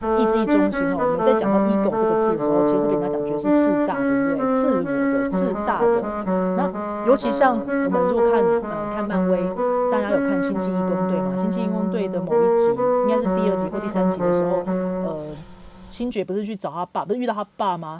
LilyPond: \new Staff \with { instrumentName = "bassoon" } { \time 4/4 \tempo 4 = 127 a4 d'8 cis'8 b8 a8 g4 | a4 d2~ d16 d'8.~ | d'16 cis'4 c'4 cis'4 fis8 gis16~ | gis16 ais8 gis8 fis4 gis4 cis8.~ |
cis16 cis'8 b8 ais4 gis4 fis8.~ | fis16 b4 cis'4 fis4.~ fis16~ | fis2 ais4 b4 | fis4 gis8 fis8 f4 fis4 | }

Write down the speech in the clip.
意志力中心哈，我们在讲到 ego 这个字的时候，其实会被人家讲觉得是自大的，对不对？自我的、自大的。那尤其像我们如果看呃看漫威，大家有看星际义工队嘛？星际义工队的某一集，应该是第二集或第三集的时候，呃，星爵不是去找他爸，不是遇到他爸吗？